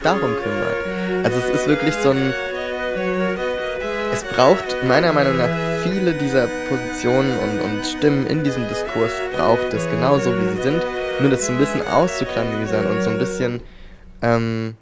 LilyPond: <<
  \new Staff \with { instrumentName = "violin" } { \time 4/4 \tempo 4 = 142 cis''2. dis''4 | f''4 fis''4 dis''4 cis''4 | dis''4 e''4 fis''8 e''8 dis''4 | e''2 fis''2~ |
fis''1 | dis''4 e''4 dis''4 cis''4~ | cis''4 dis''2 e''4 | fis''8 e''8 dis''4 cis''2 | }
  \new Staff \with { instrumentName = "clarinet" } { \time 4/4 gis'4 ais'2 b'4~ | b'4 cis''4. b'4 ais'8 | b'2 cis''4 b'4~ | b'1~ |
b'1~ | b'4 cis''4 b'2 | ais'4 b'2. | cis''4. b'8 ais'2 | }
  \new Staff \with { instrumentName = "cello" } { \time 4/4 f'2 fis'2 | gis'4 fis'2.~ | fis'4 gis'4 fis'2 | gis'2 dis'2~ |
dis'1 | gis'4 fis'2 gis'4 | fis'2. gis'4 | fis'1 | }
  \new Staff \with { instrumentName = "cello" } { \time 4/4 cis'4 ais4 fis4 b4 | ais8 gis8 ais4 b4 fis4 | b8 ais8 gis4 ais4 b4 | e2 b2~ |
b1~ | b4 ais4 b4 e4 | fis4 b4 ais4 gis4 | ais4 b4 fis2 | }
>>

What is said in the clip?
darum kümmert. Also es ist wirklich so ein. Es braucht meiner Meinung nach viele dieser Positionen und, und Stimmen in diesem Diskurs braucht es genauso wie sie sind, nur das so ein bisschen auszuklamüsern und so ein bisschen ähm,